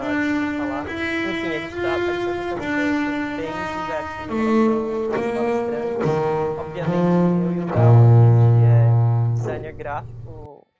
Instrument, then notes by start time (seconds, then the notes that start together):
double bass
0.00 D4
0.87 E4
1.71 F4
2.59 D4
3.43 D#4
4.29 A3
5.15 A#3
6.04 D#3
6.85 F3
7.74 A#2